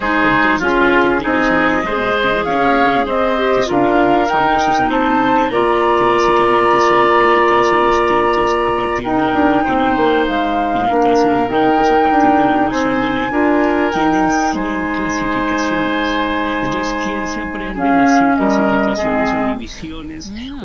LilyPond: <<
  \new Staff \with { instrumentName = "flute" } { \time 4/4 \tempo 4 = 98 c''4 gis'4 dis''2 | f''4 dis''4 f''4 g''4 | a''4 ais''2.~ | ais''2~ ais''8. g''4~ g''16~ |
g''8. f''2 g''4~ g''16~ | g''8. gis''2 g''4 gis''16~ | gis''1~ | gis''4 f''4 dis''2 | }
  \new Staff \with { instrumentName = "oboe" } { \time 4/4 gis'4 f'4 gis'4 c''4 | cis''4 c''4 ais'2 | c''4 d''2.~ | d''2~ d''8. ais'4 c''16~ |
c''4.~ c''16 ais'2~ ais'16~ | ais'8. c''4 ais'2 c''16~ | c''1~ | c''4 gis'4 ais'4 gis'4 | }
  \new Staff \with { instrumentName = "clarinet" } { \time 4/4 dis'4 f'4 dis'4 gis'4~ | gis'4. g'8 f'4 dis'4~ | dis'4 f'2.~ | f'2~ f'8. dis'4~ dis'16~ |
dis'4.~ dis'16 d'4 dis'4~ dis'16~ | dis'4.~ dis'16 f'4 dis'4~ dis'16~ | dis'1~ | dis'4 cis'2 c'4 | }
  \new Staff \with { instrumentName = "bassoon" } { \time 4/4 gis4 cis'4 c'4 gis4 | cis'4 c'4 d'4 dis'4 | c'4 ais2.~ | ais2~ ais8. dis'8 d'8 c'16~ |
c'16 ais8 gis4 ais4 dis4 d'16~ | d'8. c'4 d'4 dis'4 gis16~ | gis1~ | gis4 cis'4 g4 gis4 | }
>>